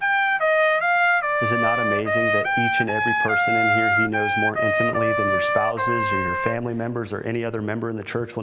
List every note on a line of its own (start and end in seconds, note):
0.00 0.39 G5
0.39 0.81 D#5
0.81 1.21 F5
1.21 2.04 D5
2.05 2.44 D#5
2.44 2.85 G5
2.87 3.28 G#5
3.28 4.10 F5
4.12 4.53 G5
4.54 4.93 D#5
4.93 5.76 D5
5.77 6.59 C5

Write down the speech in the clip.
Is it not amazing that each and every person in here he knows more intimately than your spouses or your family members or any other member in the church will